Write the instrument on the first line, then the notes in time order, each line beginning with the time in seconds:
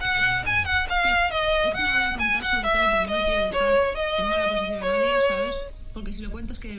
violin
0.00 F#5
0.46 G#5
0.65 F#5
0.89 F5
1.30 D#5
1.73 F#5
2.19 G#5
2.41 F#5
2.63 E5
3.07 D#5
3.53 C#5
3.95 D#5
4.81 C#5